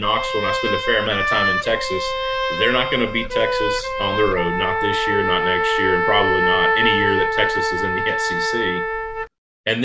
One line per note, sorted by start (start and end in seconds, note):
0.01 1.10 C5
1.10 1.64 D5
1.64 3.27 C5
3.30 3.82 B4
3.82 4.35 C5
4.35 9.26 A4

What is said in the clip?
Knoxville, and I spend a fair amount of time in Texas. They're not going to beat Texas on the road, not this year, not next year, and probably not any year that Texas is in the SEC. And